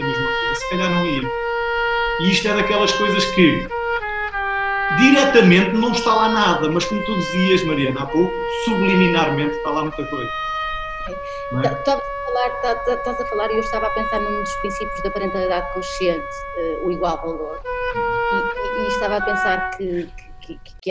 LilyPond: \new Staff \with { instrumentName = "oboe" } { \time 4/4 \tempo 4 = 97 ais'4 c''4 ais'2 | c''2 ais'8 gis'8 g'4~ | g'4 ais'2 c''4~ | c''4 ais'2. |
dis''2 cis''2~ | cis''1~ | cis''1~ | cis''8 b'8 ais'4 b'4 fis'4 | }